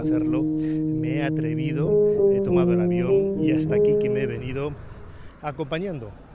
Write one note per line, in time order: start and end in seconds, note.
0.00 1.82 D#3
1.85 2.15 G#3
2.17 2.47 G3
2.48 3.07 F3
3.07 3.35 G3
3.35 3.66 D#3
3.68 4.28 G#3